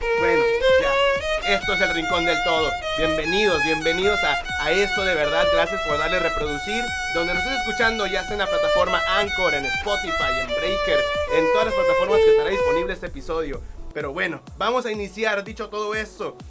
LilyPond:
\new Staff \with { instrumentName = "violin" } { \time 4/4 \tempo 4 = 149 ais'4. c''8 cis''4 dis''8 f''8 | fis''4 f''2 dis''4 | gis''4. fis''8 f''4 fis''4~ | fis''4 d''4 e''2 |
fis''1~ | fis''4 d''4 e''4 fis''4 | g''8 fis''8 e''4 d''2 | b'4 c''4 a'4 b'4 | }